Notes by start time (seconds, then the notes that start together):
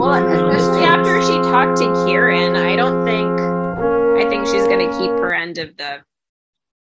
0.00 F3 C4 G#4 F5
3.79 A#3 C#4 A#4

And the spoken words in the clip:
Well, especially after she talked to Kieran, I don't think. I think she's going to keep her end of the